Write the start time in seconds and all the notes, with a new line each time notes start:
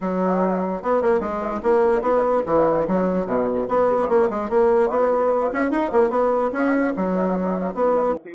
0.00 F#3
0.82 B3
1.02 A#3
1.20 G#3
1.62 A#3
2.01 B3
2.46 E3
2.87 F#3
3.26 B2
3.68 B3
4.09 A#3
4.29 G#3
4.49 A#3
4.89 B3
5.53 C#4
5.70 D#4
5.92 A#3
6.10 B3
6.52 C#4
6.96 F#3
7.74 B3